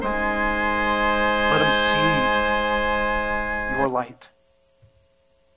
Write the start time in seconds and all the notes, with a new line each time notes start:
0.00 G#3 D#4 C5 G#5